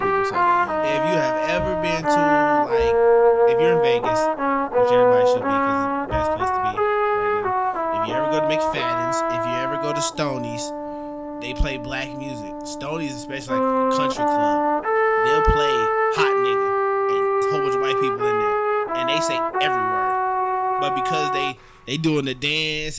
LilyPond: \new Staff \with { instrumentName = "trombone" } { \time 4/4 \tempo 4 = 89 g'8 f'8 dis'2 d'4 | ais2 dis'8 cis'8 b4 | cis'4 dis'8 fis'8 gis'4 fis'8 e'8 | dis'4 e'2 d'4~ |
d'1 | c'4 d'4 a'2 | g'2. gis'4 | e'4 fis'2. | }